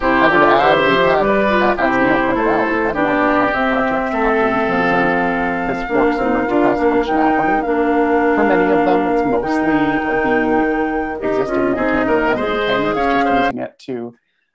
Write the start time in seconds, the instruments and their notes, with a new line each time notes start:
0.00 bassoon C3, clarinet E4, oboe G4, flute C5
0.29 bassoon D3, clarinet F4, flute D5
0.57 bassoon E3, clarinet G4, oboe C5, flute E5
0.89 bassoon F3
1.16 bassoon G3, flute D5
1.22 oboe B4
1.49 clarinet F4
1.76 bassoon C3, clarinet E4, oboe G4, flute C5
2.34 bassoon A3, oboe A4
2.92 bassoon B3, clarinet D4, oboe G4, flute D5
3.53 bassoon C4, clarinet C4, flute E5
4.12 bassoon A3, oboe A4
4.67 bassoon F3, flute F5
5.88 bassoon A#3, clarinet D4, oboe A#4
6.16 bassoon C4, clarinet D#4
6.47 bassoon D4, clarinet F4
6.75 bassoon A#3, clarinet D4
7.05 clarinet D#4, bassoon D#4, flute G5
7.61 bassoon A#3, clarinet D4, flute F5
9.41 clarinet D#4, bassoon D#4, flute G5
10.02 bassoon D#3
11.18 bassoon D#4, clarinet G4, flute D#5
11.46 bassoon C#4, clarinet F4
11.75 bassoon C4, clarinet D#4, oboe G#4
12.07 bassoon A#3, oboe A#4
12.34 bassoon G#3, clarinet G#4, oboe C5
12.93 bassoon C#4, oboe C#5, flute F5
13.24 oboe C5